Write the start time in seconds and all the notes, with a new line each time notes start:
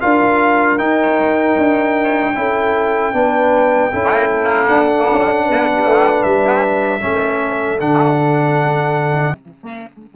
0.00 D4 F4 A#4 F5
0.77 D#4 G5
1.57 D4
2.35 C#4 E4 A4
3.13 B3 D4 B4
3.92 C#4 E4 A4
4.67 D4 F#5
5.11 C#4
5.44 B3 B4
5.85 A3
6.23 G3 E5
7.00 A3 C#4 A4
7.79 D3 D4 F#5